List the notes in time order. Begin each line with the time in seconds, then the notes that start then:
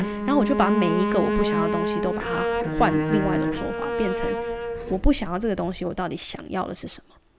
0.00 G#3
2.22 A#3
2.64 D#3
3.54 A#3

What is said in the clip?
然后我就把每一个我不想要的东西都把它换另外一种说法，变成我不想要这个东西，我到底想要的是什么？